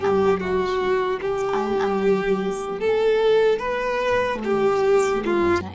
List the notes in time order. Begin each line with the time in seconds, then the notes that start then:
0.00 G4
0.40 F#4
1.21 G4
2.79 A4
3.59 B4
4.44 G4
5.25 F4